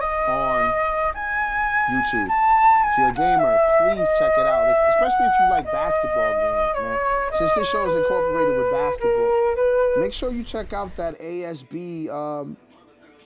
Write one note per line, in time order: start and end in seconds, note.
0.00 1.12 D#5
1.14 2.26 G#5
2.28 2.83 A5
2.83 3.11 G#5
3.16 3.38 F#5
3.38 3.94 E5
3.96 4.50 D#5
4.50 5.04 E5
5.04 5.60 F#5
5.64 6.74 D#5
6.74 7.30 C#5
7.30 7.58 D#5
7.58 7.85 C#5
7.85 8.97 B4
8.99 9.55 A#4
9.55 10.11 B4